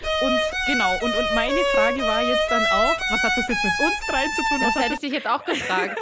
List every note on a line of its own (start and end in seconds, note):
0.03 0.51 D#5
0.51 1.00 F#5
1.00 1.48 D#5
1.48 1.98 C#5
1.98 2.48 D#5
2.48 2.98 E5
2.98 3.48 F#5
3.50 4.00 G#5
4.01 4.98 A5